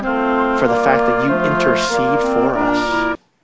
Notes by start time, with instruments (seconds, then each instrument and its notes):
0.00 bassoon A3, clarinet C4, oboe F4, flute C5
0.65 clarinet A#3, bassoon A#3, flute D5
1.26 bassoon F3, clarinet A3, flute C5
1.88 bassoon A#3, clarinet A#3, flute D5
2.21 clarinet C4
2.53 bassoon A#2, clarinet D4, oboe A#4
2.88 clarinet E4